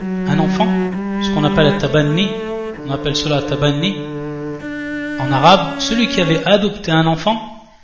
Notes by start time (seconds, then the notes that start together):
0.00 F#3
0.94 G3
1.81 A3
2.77 D3
4.60 D4
5.54 C#4